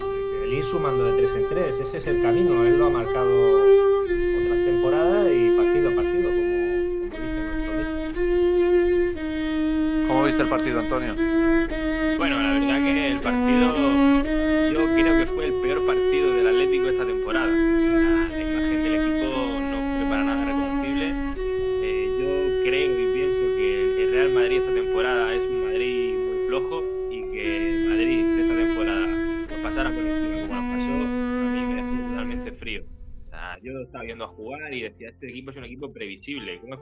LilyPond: \new Staff \with { instrumentName = "viola" } { \time 4/4 \tempo 4 = 59 g'2 f'4 g'4 | f'2. dis'4 | f'4 dis'2 e'8 dis'8 | cis'4 b8 cis'8 dis'8 e'8 fis'4~ |
fis'4 e'4 dis'4 cis'4~ | cis'4 fis'2.~ | fis'2. e'4~ | e'4 dis'4 b2 | }